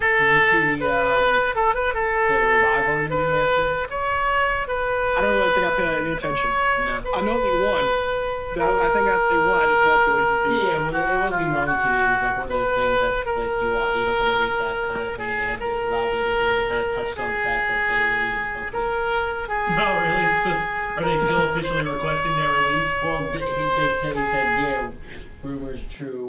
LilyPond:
\new Staff \with { instrumentName = "oboe" } { \time 4/4 \tempo 4 = 77 a'4 b'4 a'16 b'16 a'4. | b'4 cis''4 b'2 | cis''4 b'2 ais'4~ | ais'2 fis'8 f'8 fis'4 |
b'4 ais'2~ ais'8 gis'8 | ais'2 gis'2 | ais'4 gis'2 ais'8. c''16 | cis''2 c''4 gis'4 | }